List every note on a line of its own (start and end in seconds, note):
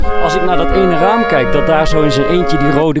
0.00 0.47 G#3
0.00 0.96 G#4
0.00 0.48 C5
0.00 0.47 F#5
0.49 0.69 C#4
0.49 1.90 C#5
0.49 1.41 F5
0.69 0.92 C4
0.96 1.20 A#3
0.96 1.88 A#4
1.20 1.41 G#3
1.41 1.88 F#3
1.41 2.34 D#5
1.88 2.36 G#3
1.88 2.82 G#4
1.88 2.37 C5
2.34 2.60 C#3
2.34 2.83 C#5
2.34 2.81 F5
2.60 2.83 C#4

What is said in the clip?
als ik naar dat ene raam kijk, dat daar zo in zijn eentje die rode